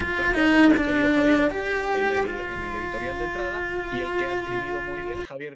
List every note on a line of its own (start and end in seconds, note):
0.00 0.34 F4
0.34 0.71 D#4
0.76 1.50 D4
1.50 2.25 G4
2.26 5.25 F4